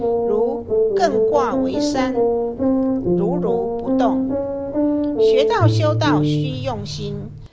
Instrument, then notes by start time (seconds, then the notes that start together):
tuba
0.00 A#3
0.68 A3
0.89 G3
1.10 A3
1.32 A#3
1.50 C4
1.73 D4
1.96 C4
2.14 A#3
2.59 C4
3.05 F3
3.46 A#3
3.85 C4
4.29 C#4
4.73 D4
5.15 A3
5.59 A2
6.03 D3